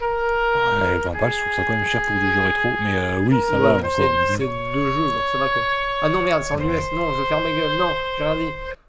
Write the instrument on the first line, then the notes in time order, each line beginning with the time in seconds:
oboe
0.00 A#4
1.13 G#4
3.30 A#4
3.82 C5
4.39 C#5
6.59 C5